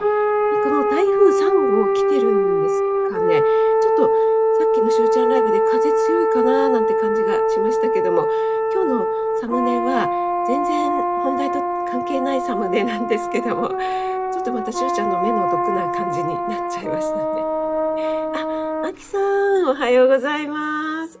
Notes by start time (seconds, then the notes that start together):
0.00 G#4
1.04 G4
3.13 A4
9.49 F4
13.67 F#4
14.73 F4
16.83 D#4